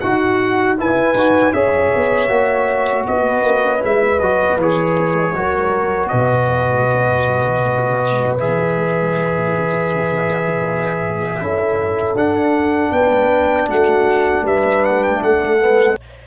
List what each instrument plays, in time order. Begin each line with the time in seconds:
0.00 tuba D#4, trombone F#4, horn F#4, trumpet F#5
0.78 trombone E4, tuba E4, horn B4, trumpet G#5
1.14 tuba D#4, trombone F#4
1.53 tuba C#4, trombone G#4, horn C#5, trumpet E5
1.95 tuba B3
2.28 tuba A#3, trombone F#4
3.07 tuba B3, horn B4, trumpet D#5
3.43 tuba A#3
3.79 tuba G#3, trombone E4, trumpet E5
4.19 tuba F#3, trombone F#4, trumpet D#5
4.56 tuba E3, trombone G#4, trumpet C#5
5.34 tuba F#3, trombone F#4, horn A#4
6.07 tuba B2, horn B4, trumpet D#5
8.38 tuba E3, trombone G#4, trumpet E5
11.40 tuba C#4, trombone E4, horn A4
12.14 tuba D4, trombone D4, trumpet F#5
12.91 tuba B3, horn B4, trumpet G5
13.69 tuba A3, horn F#4, trumpet F#5
14.43 tuba G3, horn B4, trumpet E5
14.84 trumpet F#5
15.03 trumpet G5
15.22 tuba A3, horn A4, trumpet F#5
15.59 trombone B3